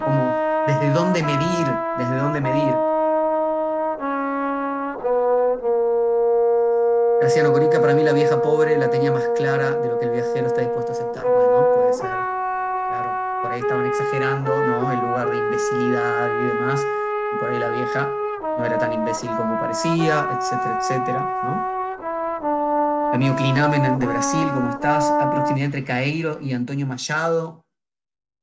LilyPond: \new Staff \with { instrumentName = "trombone" } { \time 4/4 \tempo 4 = 75 dis'4. e'4. dis'4~ | dis'4 cis'4~ cis'16 b8. ais4~ | ais1~ | ais2 b4 fis'4~ |
fis'4 gis'4 a'8 fis'8 gis'4~ | gis'2. dis'4 | e'4 fis'2~ fis'8 e'8 | d'4 e'8 d'8 cis'4 d'4 | }